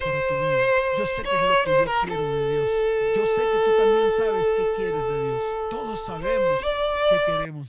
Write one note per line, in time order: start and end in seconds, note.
0.00 1.23 C5
1.24 1.66 C#5
1.66 1.86 C5
1.86 2.07 A#4
2.09 6.21 A4
6.21 6.62 C5
6.62 7.45 D5